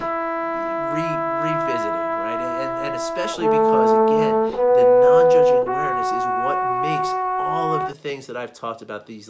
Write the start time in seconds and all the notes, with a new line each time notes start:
0.00 E4
3.39 A3
4.53 B3
5.66 F#4